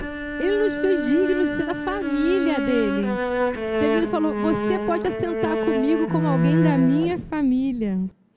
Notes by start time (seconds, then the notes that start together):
0.00 D4
2.02 C#4
3.03 B3
3.55 A3
4.02 G#3
5.07 A3
6.07 E3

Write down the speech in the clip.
Ele nos fez dignos de ser da família dele. Então ele falou: Você pode assentar comigo como alguém da minha família.